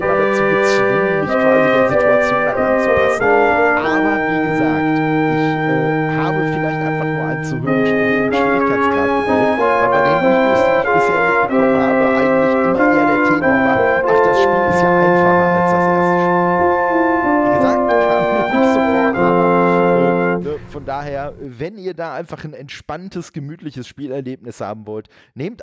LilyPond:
<<
  \new Staff \with { instrumentName = "trumpet" } { \time 4/4 \tempo 4 = 94 d''2 dis''4 d''4 | dis''4 f''4 g''2~ | g''1 | dis''4 f''8 cis''8 gis''4. g''8~ |
g''4 f''4 e''2 | f''4 g''4 a''2~ | a''1 | g''2 f''2 | }
  \new Staff \with { instrumentName = "horn" } { \time 4/4 b'2 c''4 d''4 | c''4 ais'2.~ | ais'1 | gis'2. cis''4 |
c''4 gis'8 ais'8 c''2~ | c''8 b'8 c''2.~ | c''2. d''4~ | d''4 c''8 ais'8 a'2 | }
  \new Staff \with { instrumentName = "trombone" } { \time 4/4 g'1~ | g'4 d'4 dis'2~ | dis'1~ | dis'4 cis'4. dis'8 f'4 |
e'4 f'4 g'2 | f'4 e'4 f'2~ | f'1~ | f'4 e'4 c'2 | }
  \new Staff \with { instrumentName = "tuba" } { \time 4/4 g2 c'4 b4 | c'8 ais8 gis8 ais8 dis'4 dis4~ | dis1 | c'4 cis'4. c'8 ais4 |
c'8 cis'4. c'2 | d'4 c'8 ais8 a8 g8 f4~ | f2 f'8 e'8 d'8 c'8 | ais4 c'4 f2 | }
>>